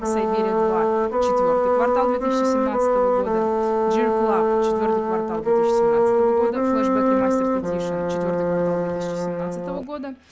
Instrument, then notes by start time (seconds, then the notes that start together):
bassoon
0.00 A3
1.10 B3
2.19 C4
2.71 B3
3.24 A3
5.44 A#3
6.53 C4
7.61 F3